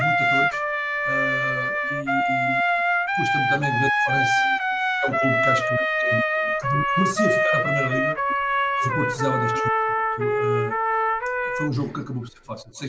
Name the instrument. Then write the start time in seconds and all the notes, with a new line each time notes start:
trumpet
0.00 F5
0.52 D5
2.06 F5
3.07 G5
3.61 G#5
4.09 G5
4.59 F#5
5.12 E5
5.60 D#5
6.62 C#5
7.16 D#5
7.64 E5
7.89 D#5
8.16 C#5
8.89 B4
9.18 A4
10.19 G#4
10.70 A4
11.20 B4